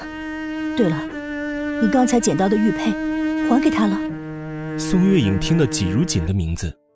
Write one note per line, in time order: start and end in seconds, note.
0.00 1.09 D#4
1.11 2.19 D4
2.19 4.09 D#4
4.09 6.27 D#3